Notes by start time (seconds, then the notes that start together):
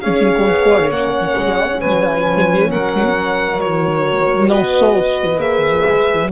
0.00 C#4 G#4 C#5 F5
0.45 B3
0.89 A#3 C#4 F#5
1.37 G#3
1.79 F#3 B4 G#5
2.27 F3
2.70 F#3 A#4 F#5
3.59 F#4 C#5
4.48 B3 B4 D#5
5.37 A#3 G#4 E5
5.85 G#3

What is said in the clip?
Putin condecora este oficial e dá a entender que um, não só o sistema prisional esteve